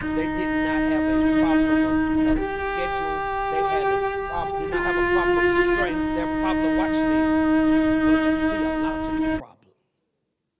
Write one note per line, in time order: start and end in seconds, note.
0.01 2.36 D#4
2.36 4.72 G4
4.72 5.87 F4
5.87 9.40 D#4